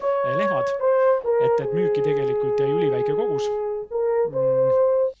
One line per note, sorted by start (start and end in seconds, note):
0.00 0.79 C#5
0.79 1.20 C5
1.24 1.61 A#4
1.61 3.87 G#4
3.91 4.32 A#4
4.33 5.14 C5